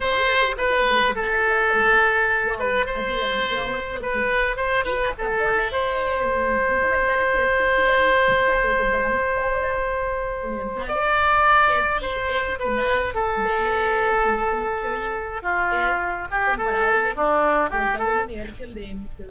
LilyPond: \new Staff \with { instrumentName = "oboe" } { \time 4/4 \tempo 4 = 105 c''4 b'4 a'2~ | a'8 b'8 c''2 b'4 | c''8 b'8 a'4 c''2~ | c''1~ |
c''2. d''4~ | d''4 c''4 b'4 a'4~ | a'2. f'4~ | f'8 g'8 a'4 d'4 g'8 a'8 | }